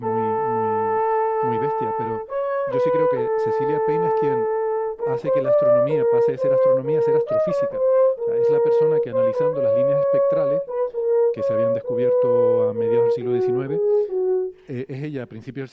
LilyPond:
\new Staff \with { instrumentName = "horn" } { \time 4/4 \tempo 4 = 132 a'1~ | a'4 cis''4 b'4 a'4~ | a'2. ais'8 c''8 | d''4 ais'4 c''4 ais'4 |
dis''8 cis''8 c''4 ais'2 | c''8 b'8 cis''2~ cis''8 b'8 | ais'4 cis''4 b'2 | ais'4 fis'4 gis'4 fis'4 | }